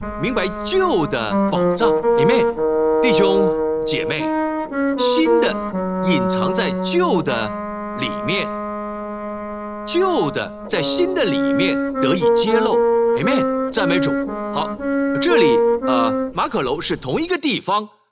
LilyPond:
\new Staff \with { instrumentName = "bassoon" } { \time 4/4 \tempo 4 = 118 gis2~ gis8 g8 f8 dis8 | ais4 dis2.~ | dis16 dis'4 cis'8 b8 ais8 gis8 fis8.~ | fis2~ fis16 gis4.~ gis16~ |
gis1~ | gis4 cis4 cis'4. c'8 | ais8 a8 ais4 c'4 cis'4 | gis4 cis'4 ais4 c'4 | }